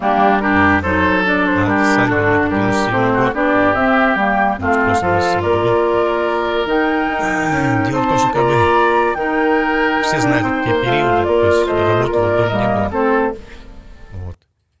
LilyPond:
<<
  \new Staff \with { instrumentName = "flute" } { \time 4/4 \tempo 4 = 144 g'4 ais'4 c''4 d''8 c''8 | ais'4 a'4 ais'4 c''4 | d''4 e''4 g''4 f''4~ | f''4 d''2. |
g''2. a''4 | ais''2 g''2~ | g''2 f''4 d''4 | dis''4 d''4 dis''4 c''4 | }
  \new Staff \with { instrumentName = "oboe" } { \time 4/4 d'4 g'4 a'2 | g'4 fis'4 g'4. fis'8 | g'2. f'4 | a'4 ais'2.~ |
ais'2. c''4 | d''2 ais'2~ | ais'4 c''2 ais'4 | c''4 ais'2 a'4 | }
  \new Staff \with { instrumentName = "clarinet" } { \time 4/4 ais4 d'4 dis'4 d'4~ | d'2. c'4 | d'4 c'4 ais4 c'4 | f'1 |
dis'1 | f'2 dis'2~ | dis'2 f'2~ | f'2 ais4 c'4 | }
  \new Staff \with { instrumentName = "bassoon" } { \time 4/4 g2 fis2 | g4 d4 g4 a4 | b4 c'4 g4 a4 | f4 ais2. |
dis4 dis'4 cis'4 c'4 | ais2 dis2 | dis'8 d'8 c'8 ais8 a4 ais4 | a4 ais4 g4 a4 | }
>>